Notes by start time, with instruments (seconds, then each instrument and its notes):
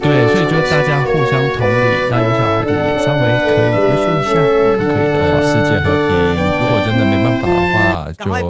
0.00 tuba D4, horn F#4, viola A4, oboe D5
0.54 tuba B3, viola B4
1.04 tuba A#3, viola C#5, oboe C#5
1.59 tuba B3, viola B4, oboe D5
2.11 tuba C#4, horn E4, viola A4, oboe E5
2.63 tuba D4, horn D4, oboe F#5
2.95 tuba C#4
3.19 tuba B3, viola B4
3.43 tuba A3
3.71 tuba G3, oboe E5
4.24 tuba A3, horn C#4, viola A4
4.77 tuba D3, horn D4, oboe F#5
5.82 tuba D4, horn A4, viola D5
6.11 tuba C4
6.35 tuba B3, horn D4, oboe G5
6.89 tuba C4, horn E4, viola C5
7.42 tuba F3, horn F4, oboe A5
7.70 horn E4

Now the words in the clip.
对，所以就大家互相同理，那有小孩的也稍微可以约束一下，如果可以的话，世界和平。如果真的没办法的话，就